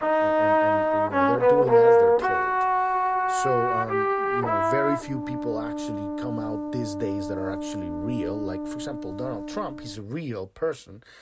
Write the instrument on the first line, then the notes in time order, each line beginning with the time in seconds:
trombone
0.01 D#4
1.11 C#4
1.39 B3
1.68 A#3
2.21 F#4
3.88 G4
4.45 E4
5.00 D4